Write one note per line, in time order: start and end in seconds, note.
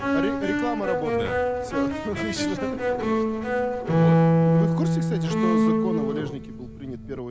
0.00 0.41 C#4
0.41 0.82 D4
0.82 1.04 B3
1.04 1.25 A#3
1.26 1.70 B3
1.71 1.90 C#4
1.90 2.12 D#4
2.15 2.36 E4
2.36 2.56 D4
2.56 2.78 C4
2.78 2.99 B3
3.01 3.43 A3
3.43 3.87 B3
3.88 5.29 E3
5.30 6.17 A3